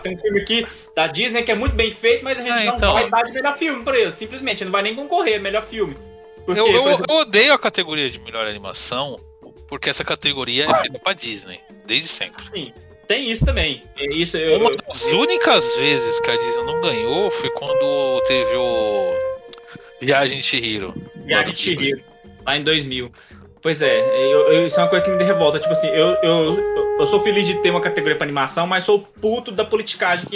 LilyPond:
\new Staff \with { instrumentName = "horn" } { \time 4/4 \tempo 4 = 68 a'1~ | a'1~ | a'1~ | a'1~ |
a'4 ais'2. | c''2 ais'2~ | ais'2. c''4 | d''4 dis''4 gis'2 | }